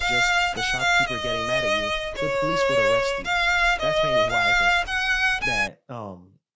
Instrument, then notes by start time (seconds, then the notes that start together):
violin
0.00 F5
0.57 F#5
0.79 F5
1.06 D#5
2.16 C#5
3.24 F5
3.79 D#5
4.29 F5
4.86 F#5
5.41 G#5